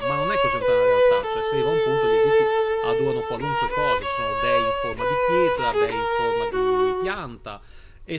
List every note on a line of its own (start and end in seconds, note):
0.00 0.60 C#5
0.60 1.22 B4
1.22 3.39 A4
3.40 3.70 A#4
3.70 4.01 B4
4.01 4.94 C#5
4.98 5.57 B4
5.57 5.73 A#4
5.73 5.88 G#4
5.90 6.51 A#4
6.51 7.13 F#4